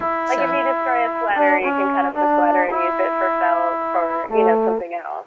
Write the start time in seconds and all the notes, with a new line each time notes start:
0.00 E4
1.35 D4
1.63 C#4
2.14 D4
2.70 E4
4.28 A3